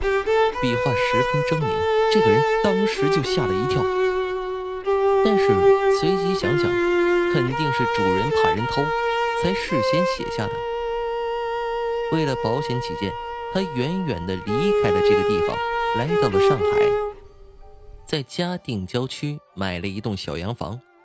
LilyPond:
\new Staff \with { instrumentName = "violin" } { \time 4/4 \tempo 4 = 112 g'8 a'8 b'2 a'4~ | a'4. g'8 fis'2~ | fis'4 g'2. | f'2 ais'4. a'8 |
ais'2 c''4 ais'4~ | ais'1~ | ais'2. gis'4~ | gis'4 ais'4 gis'8 g'8 gis'4 | }